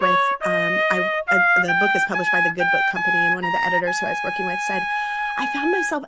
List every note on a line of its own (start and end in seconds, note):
0.00 0.40 C#5
0.40 1.26 D#5
1.26 1.67 F5
1.67 2.09 G5
2.12 2.55 G#5
2.59 2.95 G5
2.95 3.37 G#5
3.41 3.84 A#5
3.85 5.96 G#5